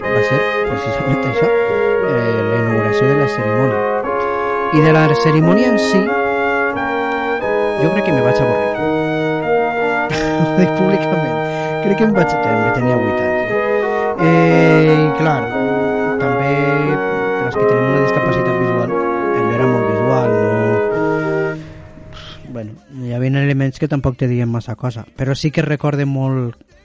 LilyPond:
<<
  \new Staff \with { instrumentName = "trumpet" } { \time 4/4 \tempo 4 = 89 dis''4 f''2 dis''4~ | dis''2 cis''2 | dis''4 f''4 g''4 gis''4~ | gis''4 fis''4 f''4 g''4~ |
g''2 f''4 dis''4~ | dis''4 f''4 fis''2 | f''4 fis''4 dis''2 | cis''2 b'4 ais'4 | }
  \new Staff \with { instrumentName = "horn" } { \time 4/4 c''4 cis''2.~ | cis''4 c''4 gis'4 ais'4 | gis'2 ais'4 b'8 cis''8 | b'4 ais'2.~ |
ais'2~ ais'8 gis'8 fis'4 | b'8 ais'8 gis'4 ais'4 gis'4~ | gis'4 ais'4 gis'4 fis'4 | f'4 ais'4. gis'4 g'8 | }
  \new Staff \with { instrumentName = "trombone" } { \time 4/4 gis'2 ais'2 | gis'4. fis'8 f'2 | dis'4 cis'2 dis'4~ | dis'2~ dis'8 d'8 dis'4~ |
dis'2 d'4 dis'4 | gis'8 fis'8 f'8 dis'8 cis'4 dis'4 | cis'2 c'2 | cis'4 dis'2. | }
  \new Staff \with { instrumentName = "tuba" } { \time 4/4 gis4 cis'8 c'8 ais8 gis8 fis4 | gis2 cis'4 ais4 | c'4 cis'4 ais4 gis8 g8 | gis4 dis4 ais4 dis4~ |
dis2 ais4 b4 | gis4 cis'8 c'8 ais4 c'4 | cis'4 fis4 gis8 fis8 f4 | ais8 gis8 g4 gis4 dis4 | }
>>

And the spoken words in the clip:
va ser precisament això, eh, la inauguració de la cerimònia. I de la cerimònia en si, jo crec que me vaig avorrir. Ho dic públicament. Crec que em vaig... També tenia 8 anys, eh? Eh, I clar, mm, també per als que tenim una discapacitat visual, allò era molt visual, no... Bueno, hi havia elements que tampoc te diem massa cosa, però sí que recorde molt